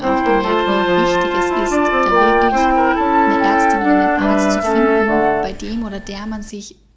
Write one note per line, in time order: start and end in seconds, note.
0.00 0.22 C4
0.00 0.44 E4
0.00 1.70 C5
0.00 0.42 G5
0.24 0.42 A#3
0.42 0.63 A3
0.42 2.52 F4
0.42 2.10 A5
0.66 0.85 G3
0.85 1.26 F3
1.30 1.49 F4
1.49 1.69 E4
1.69 1.90 D4
1.69 2.51 D5
1.91 2.09 C4
2.09 2.51 A#3
2.09 2.96 G5
2.51 2.93 C4
2.51 3.78 E4
2.51 2.72 C5
2.76 2.95 A#4
2.95 3.82 C#4
2.95 4.20 A4
2.95 3.38 A5
3.39 3.77 G5
3.77 4.62 D4
3.77 4.19 D4
3.77 4.19 F#5
4.19 4.61 G3
4.19 4.62 B4
4.19 5.06 E5
4.61 5.03 A3
4.61 5.03 C#4
4.61 5.48 A4
5.03 5.49 D3
5.03 5.45 A3
5.03 5.50 F#5